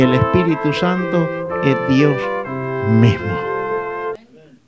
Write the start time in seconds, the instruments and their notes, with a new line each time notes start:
0.00 tuba A3, trombone C4, horn E4, trumpet A4
0.48 trombone E4, horn A4, trumpet C5
0.74 horn B4
0.96 tuba E3, trombone G4, horn C5
1.48 tuba F3, trombone A4, trumpet D5
1.96 tuba G3, trombone G4, horn B4
2.21 trombone F4
2.44 tuba C3, trombone E4, horn G4, trumpet C5
3.18 tuba F3, trombone F4, horn A4
3.43 tuba G3
3.69 tuba A3